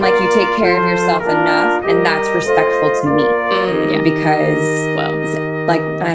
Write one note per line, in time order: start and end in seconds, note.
0.00 0.60 A#3
0.00 1.22 F4
0.00 0.60 A#4
0.00 0.62 D5
0.60 1.20 F3
0.60 1.21 A4
0.60 1.19 C5
1.19 1.81 A#3
1.19 1.83 D4
1.19 1.85 F4
1.19 1.80 A#4
1.81 2.44 G3
1.81 2.44 G4
1.81 2.45 A#4
1.81 3.04 D#5
2.44 3.05 A3
2.44 3.68 F4
2.44 3.06 C5
3.05 3.67 A#3
3.05 6.11 A#4
3.05 3.66 D5
3.66 6.11 D#3
3.66 6.11 G4
3.66 6.10 D#5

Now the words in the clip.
like you take care of yourself enough, and that's respectful to me. Mm, because well, like I